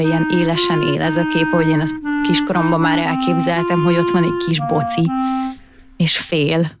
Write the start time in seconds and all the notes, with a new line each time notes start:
0.00 D#4
0.52 F4
0.98 D#4
2.00 D4
2.50 D#4
2.77 D4
3.03 C4
3.53 F4
4.55 A#3
5.03 C4